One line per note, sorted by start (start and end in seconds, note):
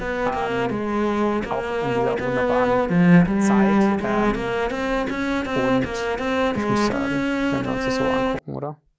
0.00 0.33 B3
0.33 0.70 A#3
0.70 1.43 G#3
1.44 2.18 A#3
2.19 2.89 B3
2.89 3.25 F3
3.26 3.99 G3
3.99 4.35 G#3
4.35 4.70 A#3
4.70 5.07 C4
5.10 5.45 C#4
5.45 5.81 C4
5.84 6.18 A#3
6.18 6.55 C4
6.55 6.91 G#3
6.91 7.64 C#4
7.64 8.37 C4